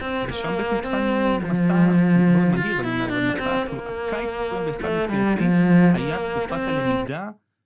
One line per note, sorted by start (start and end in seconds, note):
0.00 0.28 C4
0.29 0.83 A#3
0.83 1.40 C4
1.42 2.55 F3
2.56 2.84 F4
2.84 3.09 E4
3.09 3.37 D4
3.39 3.66 C4
3.66 4.80 A#3
4.81 5.09 A3
5.09 5.37 G3
5.40 5.96 F3
5.96 6.49 A#3
6.49 7.05 C4